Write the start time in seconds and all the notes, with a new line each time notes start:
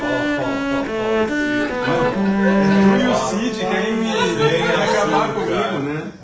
0.00 D4
0.42 C#4
0.86 A3
1.28 D4
1.69 B3
2.14 G3
3.00 A3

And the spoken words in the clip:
Ó, ó, ó, ó, Cid, tá bom. É tu e o Cid que querem me acabar açúcar. comigo, né?